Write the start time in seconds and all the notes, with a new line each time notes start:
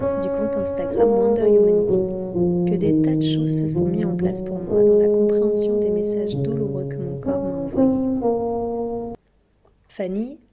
0.00 C#4
0.96 A#3
1.40 G#3
1.88 F#3
2.34 F3
2.80 D#3
3.75 F3
4.20 F#3
4.69 G#3
6.32 C#3
7.25 C#4
7.76 C4
8.21 A#3